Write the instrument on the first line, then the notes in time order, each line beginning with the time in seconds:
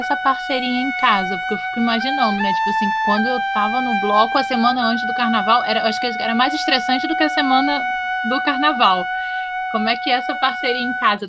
trumpet
0.00 F#5
1.99 G5
2.38 A5
3.16 G5
4.79 F#5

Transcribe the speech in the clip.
essa parceria em casa? Porque eu fico imaginando, né? Tipo assim, quando eu tava no bloco a semana antes do carnaval, era, acho que era mais estressante do que a semana do carnaval. Como é que essa parceria em casa